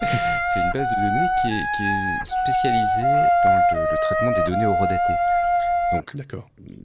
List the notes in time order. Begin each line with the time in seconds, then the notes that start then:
0.00 F5
0.76 F#5
1.48 G#5
2.28 F#5
3.02 F5
3.73 D#5
4.50 F5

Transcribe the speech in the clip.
c'est une base de données qui est, qui est spécialisée dans le, le traitement des données horodatées. Donc, d'accord.